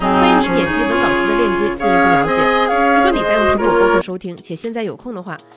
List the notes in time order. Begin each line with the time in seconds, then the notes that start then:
0.00 F#3 C4 D#4 G#4
0.41 F3 C#4 G#4 C#5
0.65 C#3 D#4
0.88 F4
1.78 C#4 G#4 C#5 F5
2.23 C4 D#5 G#5
2.67 C#4 C#5 F5
3.11 G#3 C5 D#5
3.36 F#4
3.57 A#3 F4 A#4 C#5